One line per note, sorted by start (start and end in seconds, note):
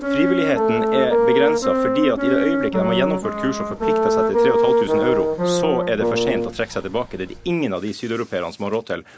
0.00 0.54 C#4
0.54 1.08 A3
1.09 1.60 A#3
1.60 2.14 C4
2.16 2.70 C#4
2.72 3.21 F#3
3.21 3.75 G#3
3.79 4.32 A3
4.32 4.86 A#3
4.86 5.37 D#3
5.37 5.91 F3
5.97 6.51 A#2